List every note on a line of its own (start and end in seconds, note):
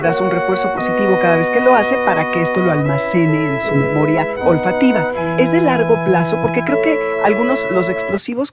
0.00 0.79 A#3
0.00 2.85 F#4
0.00 0.77 C#5
0.00 0.76 F#5
0.76 2.85 B3
0.76 3.25 B4
0.76 2.83 D#5
2.83 3.61 C#4
2.83 4.38 E4
2.83 4.35 E5
3.25 3.63 A4
3.63 4.39 G#3
3.63 6.67 B4
4.36 5.16 B3
4.36 5.13 D#4
4.36 5.12 F#5
5.13 6.68 E3
5.13 8.17 E4
5.13 6.67 G#5
6.67 8.18 A3
6.67 8.18 C#5
6.67 8.18 E5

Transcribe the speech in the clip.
das un refuerzo positivo cada vez que lo hace para que esto lo almacene en su memoria olfativa. Es de largo plazo porque creo que algunos los explosivos